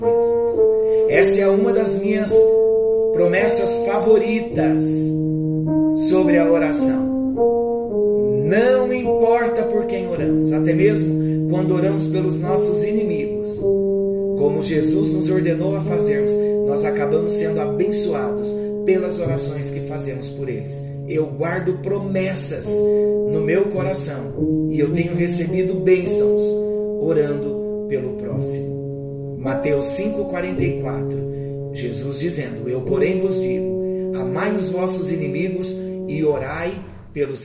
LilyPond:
\new Staff \with { instrumentName = "tuba" } { \time 4/4 \tempo 4 = 53 ais8 a8 g4 a4 ais4 | dis4 dis'8 d'8 c'8 ais8 gis4 | ais4 dis2 gis4 | g4 dis4 gis2~ |
gis4 cis2. | gis4 cis8 dis8 f8 fis8 gis4~ | gis4 cis4 cis'4 cis4~ | cis4 fis2. | }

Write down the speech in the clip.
mesmos. Essa é uma das minhas promessas favoritas sobre a oração. Não importa por quem oramos, até mesmo quando oramos pelos nossos inimigos. Como Jesus nos ordenou a fazermos, nós acabamos sendo abençoados pelas orações que fazemos por eles. Eu guardo promessas no meu coração e eu tenho recebido bênçãos orando pelo próximo. Mateus 5,44, Jesus dizendo: Eu, porém, vos digo: amai os vossos inimigos e orai pelos